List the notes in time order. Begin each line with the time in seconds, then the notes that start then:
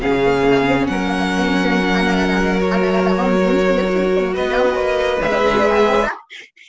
0.00 C#3 C#4 G#4 F5
0.86 F#3 A#4 F#5
2.59 F#4 C#5
4.34 B3 B4 D#5
4.74 A#3
5.20 G#3 G#4 E5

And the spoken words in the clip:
Para quien todavía no me conocéis, soy Ana, Garabe, Ana Garabán es que ya no sé ni cómo me llamo, creadora